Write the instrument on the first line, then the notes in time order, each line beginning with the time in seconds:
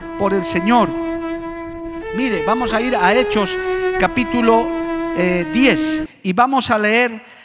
cello
0.01 E4
2.01 A4
2.72 G#4
3.36 F#4
4.04 E4
5.37 D#4